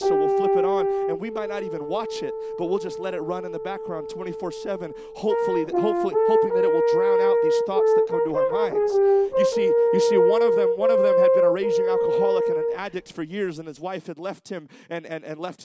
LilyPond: \new Staff \with { instrumentName = "horn" } { \time 4/4 \tempo 4 = 150 g'2. a'4~ | a'1~ | a'1~ | a'4~ a'16 ais'4 f'4 a'8.~ |
a'16 ais'2. a'8.~ | a'16 ais'8 c''8 ais'8 gis'8 g'4 c''8 ais'16~ | ais'2. c''4~ | c''4 ais'2. | }